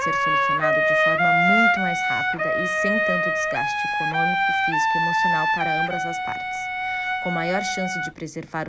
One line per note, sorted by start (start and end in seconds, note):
0.00 0.59 C#5
0.60 1.18 D#5
1.18 1.76 F5
1.76 2.35 F#5
2.38 3.54 D#5
3.54 4.13 G#5
4.13 4.72 G5
4.72 5.59 A5
5.59 5.88 G5
5.90 8.10 F#5